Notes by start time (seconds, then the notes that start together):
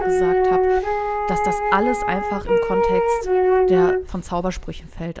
0.00 F#4
0.82 G#4
2.46 A#4
3.21 F#4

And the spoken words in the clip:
gesagt habe, dass das alles einfach im Kontext der von Zaubersprüchen fällt,